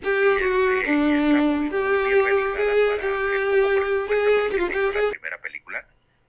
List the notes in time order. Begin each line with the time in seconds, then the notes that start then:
0.04 G4
0.40 F#4
0.86 D4
1.71 G4
2.56 G#4
3.01 G4
4.08 G#4
4.51 G4
4.57 F4
4.73 G4
4.93 G#4